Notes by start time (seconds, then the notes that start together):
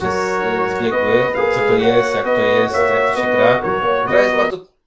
0.00 F#3 F#4 A#4 C#5
0.90 B3 B4 D#5
1.34 A#3 G#4 F5
1.58 G#3
1.79 A#3 F#4 C#5 F#5
2.24 B3 B4 D#5
2.68 A#3 C#5 E5
3.14 B3 B4 D#5
3.60 F#3 A#4 C#5
3.81 A#3 C#5
4.06 B3 B4 D#5
4.31 A#4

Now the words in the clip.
się z- zbiegły i co to jest, jak to jest, jak to się gra. Gra jest bardzo